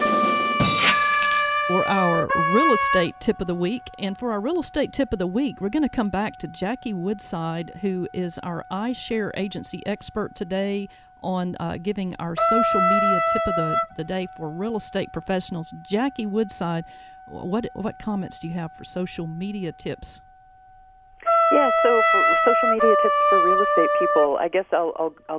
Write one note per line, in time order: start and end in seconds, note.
0.00 2.26 D5
2.28 3.03 C#5
3.03 12.34 F#5
12.36 13.88 E5
13.88 21.25 F#5
21.25 22.77 E5
22.78 24.30 D5